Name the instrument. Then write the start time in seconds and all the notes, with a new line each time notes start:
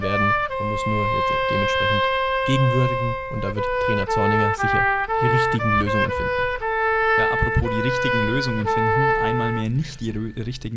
oboe
0.00 D5
0.49 C5
3.55 B4
4.07 A4
4.57 G4
5.08 A4
5.58 D5
5.85 C5
6.08 B4
6.60 A4
7.63 B4
8.65 A4